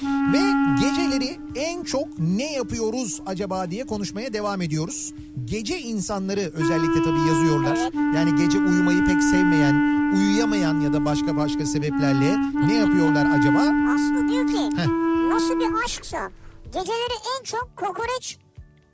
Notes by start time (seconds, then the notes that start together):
0.00 C#4
1.30 D4
6.58 E4
7.93 D4
11.86 C#4
12.51 D4
14.81 E4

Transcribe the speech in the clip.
Ve geceleri en çok ne yapıyoruz acaba diye konuşmaya devam ediyoruz. Gece insanları özellikle tabii yazıyorlar. Evet. Yani gece uyumayı pek sevmeyen, uyuyamayan ya da başka başka sebeplerle ne yapıyorlar acaba? Aslı diyor ki Heh. nasıl bir aşksa geceleri en çok kokoreç